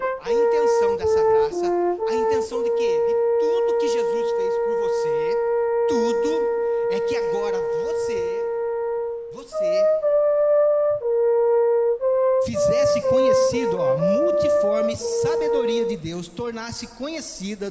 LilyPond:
\new Staff \with { instrumentName = "horn" } { \time 4/4 \tempo 4 = 120 c''8 ais'4. a'4 f'4 | a'4 ais'2.~ | ais'1~ | ais'1~ |
ais'2. dis''4 | d''2 ais'2 | c''4 d''4 c''4 ais'8 c''8 | d''2 ais'2 | }